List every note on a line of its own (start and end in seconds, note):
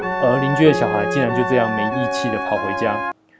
0.00 0.63 F#3
0.00 0.64 F#4
0.00 3.12 C#5
0.00 0.64 A5
0.64 1.27 F3
0.64 1.26 G#4
0.64 1.27 G#5
1.26 1.91 F#3
1.26 2.51 F#4
1.26 1.91 A5
1.91 3.12 C#4
1.91 3.12 G#5
2.55 3.12 F4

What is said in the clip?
而邻居的小孩竟然就这样没义气的跑回家。